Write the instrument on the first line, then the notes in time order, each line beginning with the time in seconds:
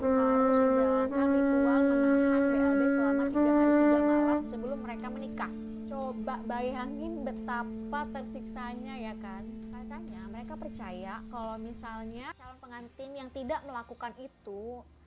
bassoon
0.00 C4
1.09 C#4
3.32 D4
4.40 A3